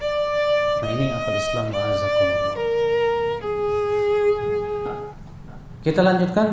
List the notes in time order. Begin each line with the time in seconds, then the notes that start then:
0.00 D5
0.82 D#5
1.72 D5
2.55 A#4
3.41 G#4